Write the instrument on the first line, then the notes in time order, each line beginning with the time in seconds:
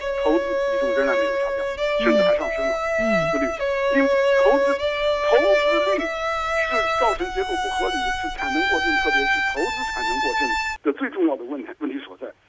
violin
0.00 C#5
1.77 D5
2.40 E5
3.59 C#5
4.78 D5
5.98 E5
7.19 F#5
8.37 G5
9.56 A5